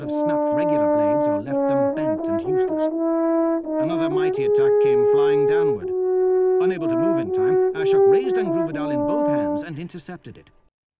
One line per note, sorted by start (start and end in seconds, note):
0.00 1.45 D4
1.45 1.93 C#4
1.93 2.17 D#4
2.18 2.42 E4
2.44 2.68 F#4
2.68 2.90 D#4
2.90 3.62 E4
3.63 3.87 D#4
3.87 4.10 E4
4.10 4.33 F#4
4.33 5.78 G#4
5.81 6.76 F#4
6.76 7.24 E4
7.24 7.73 F#4
7.74 8.23 G4
8.23 8.45 F#4
8.45 8.69 E4
8.71 9.68 D4